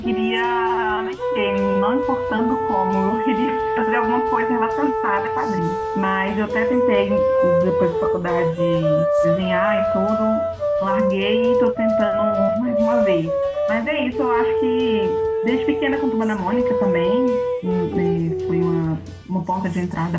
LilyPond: \new Staff \with { instrumentName = "horn" } { \time 4/4 \tempo 4 = 102 fis'2 b'2 | a'1~ | a'2. b'4 | c''4 b'8 a'8 b'8 c''8 d''4 |
e''2 d''8 c''8 b'4 | e''4. d''4 cis''8 d''8 d'8 | a'1 | b'2 a'8 g'8 fis'4 | }